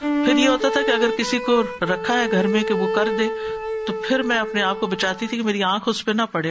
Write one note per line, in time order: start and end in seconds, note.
0.01 0.59 D4
0.59 1.18 A4
1.20 1.79 B4
1.79 5.34 A4